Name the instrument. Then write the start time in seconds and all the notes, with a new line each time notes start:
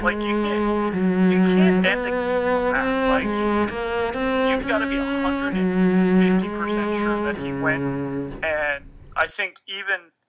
cello
0.00 G#3
0.92 F#3
1.83 B3
2.75 C4
3.22 G#3
3.69 A#3
4.13 C4
4.63 C#4
5.52 F#3
6.42 G#3
7.38 C#3